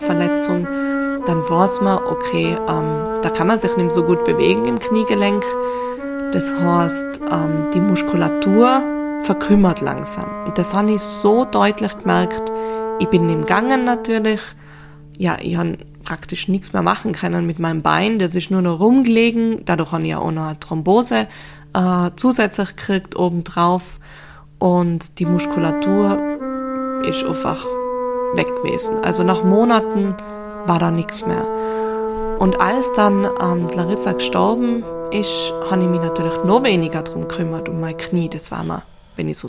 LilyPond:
\new Staff \with { instrumentName = "bassoon" } { \time 4/4 \tempo 4 = 50 d'8 cis'8 b4 a4 ais4 | b4 cis'4 d'2 | gis2 a2 | d1~ |
d1~ | d4 d'4 c'4 b4 | a4 gis4 a4 b4 | b,4 e2. | }